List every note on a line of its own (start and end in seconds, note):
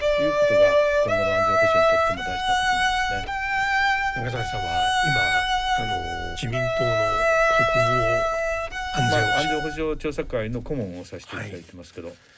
0.00 1.08 D5
1.08 2.17 E5
2.17 3.26 F#5
3.26 4.35 G5
4.35 6.52 F#5
6.52 8.70 E5
8.70 9.79 F#5